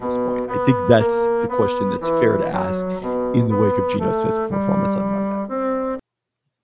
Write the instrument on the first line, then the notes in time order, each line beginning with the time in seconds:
bassoon
0.00 B2
0.48 B3
0.99 A#3
1.48 B3
2.00 E3
2.52 F#3
3.00 B2
3.49 B3
3.99 A3
4.50 G3
5.48 C4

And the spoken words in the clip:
this point. I think that's the question that's fair to ask in the wake of Geno Smith's performance on Monday.